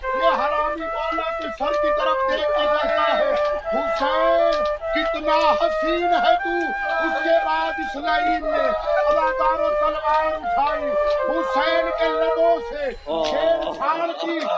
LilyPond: \new Staff \with { instrumentName = "flute" } { \time 4/4 \tempo 4 = 150 c''4 d''4 e''2 | d''4 c''4 d''4 e''4 | d''4 e''4 c''4 d''4 | e''4 d''4 dis''4 f''4 |
g''1 | f''4 dis''4 d''4 c''4 | d''4 dis''4 f''8 dis''8 d''4 | c''2 ais'2 | }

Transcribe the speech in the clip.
یہ حرامی مولا کے سر کی طرف دیکھ کے کہتا ہے، حسین کتنا حسین ہے تو اس کے بعد اس لائن میں و تلوار اٹھائی۔ حسین کے لبوں سے شیر چھاڑ کی۔